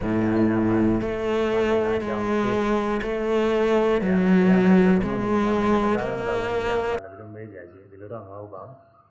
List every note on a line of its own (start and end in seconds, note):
0.01 1.00 A2
1.00 2.00 A3
2.00 3.00 G#3
3.01 4.01 A3
4.01 5.01 F#3
5.02 5.99 G#3
5.99 6.99 A#3